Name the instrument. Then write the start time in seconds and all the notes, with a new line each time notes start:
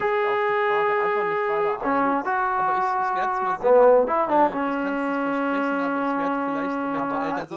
trombone
0.00 G#4
1.83 C#4
2.24 F#4
3.62 B3
4.07 E4
4.28 D4
4.51 C#4